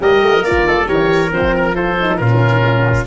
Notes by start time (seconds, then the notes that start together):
0.00 G3 G4 A#4 D#5
0.21 A3
0.41 A#3 F4 D5
0.67 A4
0.85 E3 G4 A#4 C#5
1.30 F3 C4 C5
1.56 A#4
1.74 F4 A4 C5
2.00 D#4
2.16 A#2 C#4 F4 A#4